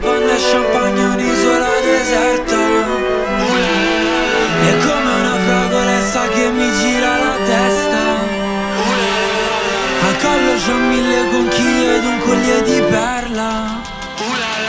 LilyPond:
<<
  \new Staff \with { instrumentName = "violin" } { \time 4/4 \tempo 4 = 147 d''2. e''4 | fis''2 e''4 dis''4 | e''8 fis''8 g''4 fis''4 e''4~ | e''4 fis''4 e''2 |
fis''4 g''4 ais''4 a''4 | ais''1~ | ais''4 a''4 g''4 a''4 | g''4 f''4 e''4 d''4 | }
  \new Staff \with { instrumentName = "violin" } { \time 4/4 a'4 b'2 g'4 | c''4 b'4 g'8 a'8 b'4~ | b'2~ b'8 a'8 gis'4 | cis''4 d''2 cis''4 |
d''1~ | d''1 | e''4 f''4 c''2 | d''8 e''8 a'8 ais'4 a'4. | }
  \new Staff \with { instrumentName = "viola" } { \time 4/4 fis'2 g'4 e'4 | a'8 e'8 dis'4 e'4 fis'4 | b4 e'4. dis'8 b4 | a'2 b'4 a'4~ |
a'4 d'4 g'4. fis'8 | g'1~ | g'4 f'4 g'4 f'4~ | f'8 e'4 d'4 cis'8 f'4 | }
  \new Staff \with { instrumentName = "cello" } { \time 4/4 d'8 c'8 b8 a8 g4 c'4 | b8 a8 b4 c'4 b8 a8 | g8 fis8 g8 a8 b4 e4 | a8 g8 fis4 g4 a4 |
d'4 ais8 a8 g4 d'4 | g2. ais4 | c'4 d'4 e'4 f'4 | b8 cis'8 d'8 ais8 g8 a8 d4 | }
>>